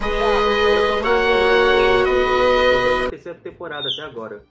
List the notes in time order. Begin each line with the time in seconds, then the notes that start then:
0.00 G#3 G#4 B4 D#5
1.02 A#3 F#4 C#5 F#5
2.05 B3 B4 D#5